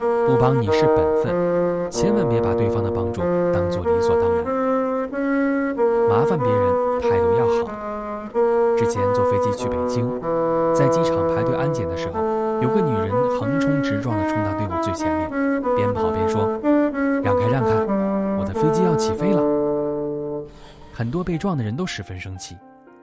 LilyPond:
\new Staff \with { instrumentName = "bassoon" } { \time 4/4 \tempo 4 = 94 ais4 dis4 f4 ais,4~ | ais,4 f4 ais4 c'4 | cis'4 ais4 b4 ais4 | gis4 ais4 b4 b,4 |
e2. a4~ | a8 b8 cis'4 dis'4 e'8 dis'8 | cis'8 b8 a4 d'8 cis'8 b8 a8 | g4 a4 d2 | }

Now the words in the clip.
不帮你是本分，千万别把对方的帮助当做理所当然。麻烦别人态度要好。之前坐飞机去北京，在机场排队安检的时候，有个女人横冲直撞的冲到队伍最前面，边跑边说：“让开让开，我的飞机要起飞了。”很多被撞的人都十分生气，